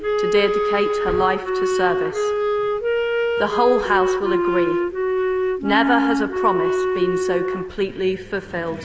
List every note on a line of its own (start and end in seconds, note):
0.00 1.40 G#4
1.42 2.11 F#4
2.11 2.80 G#4
2.80 3.48 A#4
3.48 3.82 G#4
3.84 4.19 F#4
4.22 4.91 F4
4.91 5.58 F#4
5.58 6.28 C#4
6.29 7.68 F#4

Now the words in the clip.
to dedicate her life to service. The whole House will agree. Never has a promise been so completely fulfilled.